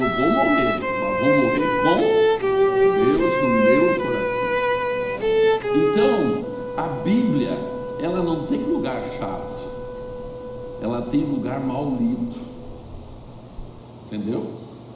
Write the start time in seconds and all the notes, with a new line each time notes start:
0.00 E5
0.80 C5
1.58 B4
2.00 A4
2.40 G4
3.18 C5
3.98 B4
5.20 A4
5.62 G#4
6.41 B4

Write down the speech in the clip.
eu vou morrer, mas vou morrer com Deus no meu coração. Então, a Bíblia, ela não tem lugar chato, ela tem lugar mal lido, entendeu?